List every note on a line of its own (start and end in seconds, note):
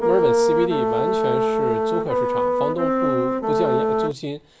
0.00 0.68 A#3
0.68 2.05 A3
2.07 2.75 B3
2.76 3.41 C4
3.41 4.09 A3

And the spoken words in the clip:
墨尔本 CBD 完全是租客市场，房东不不降压租金，